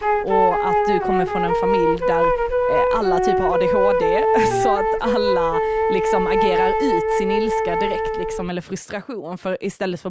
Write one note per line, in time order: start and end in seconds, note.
0.01 0.26 G#4
0.29 0.50 A4
0.50 1.00 G#4
1.00 1.25 F#4
1.26 1.47 G#4
1.47 1.97 A#4
2.00 2.36 B4
2.36 2.49 A#4
2.49 2.99 B4
3.00 3.50 F#4
3.50 4.00 B4
4.00 4.50 A4
4.50 4.75 G4
4.75 5.00 A4
5.03 5.51 B4
5.51 8.49 A4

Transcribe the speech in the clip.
Och att du kommer från en familj där eh, alla typ har ADHD, så att alla liksom agerar ut sin ilska direkt, liksom, eller frustration, för, istället för